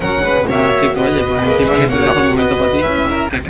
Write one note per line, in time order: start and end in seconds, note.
0.00 0.21 F#3
0.00 0.47 C#4
0.00 0.23 A#4
0.00 0.46 F#5
0.21 0.44 G#3
0.21 0.47 B4
0.47 0.94 A#3
0.47 1.42 F#4
0.47 0.94 C#5
0.47 0.95 E5
0.94 1.41 B3
0.94 1.88 B4
0.94 1.65 D#5
1.41 1.65 A#3
1.41 1.87 G#4
1.65 1.87 G#3
1.65 1.89 E5
1.87 2.34 A#3
1.87 2.82 F#4
1.87 2.36 C#5
1.87 2.36 F#5
2.35 2.83 B3
2.35 3.08 B4
2.35 2.81 D#5
2.81 3.29 C#4
2.81 3.29 E4
2.81 3.28 E5
3.09 3.29 A#4